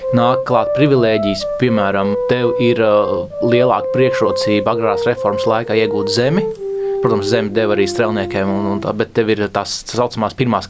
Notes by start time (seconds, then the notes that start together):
0.00 C5
0.46 D5
0.95 E5
1.40 D5
1.65 C5
1.87 B4
2.80 C5
3.30 D5
3.74 C5
4.67 A#4
5.13 C5
5.62 A#4
6.22 A4
6.56 G4
7.50 F4
8.42 E4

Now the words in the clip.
nāk klāt privilēģijas, piemēram, tev ir lielāka priekšrocība agrārās reformas laikā iegūt zemi, Protams, zemi deva arī strēlniekiem, un, un tā, bet tev ir tās tā saucamās pirmās